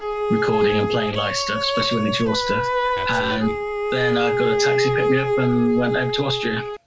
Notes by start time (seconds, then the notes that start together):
0.00 G#4
1.14 C#5
2.26 B4
3.39 G#4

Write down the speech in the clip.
recording and playing live stuff, especially when it's your stuff. Absolutely. And then I got a taxi, picked me up, and went over to Austria.